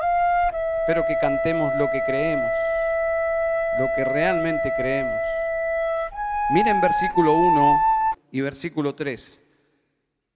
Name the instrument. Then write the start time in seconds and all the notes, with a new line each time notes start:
flute
0.00 F5
0.51 E5
6.11 G#5
7.13 A5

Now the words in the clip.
Espero que cantemos lo que creemos, lo que realmente creemos. Miren versículo 1 y versículo 3.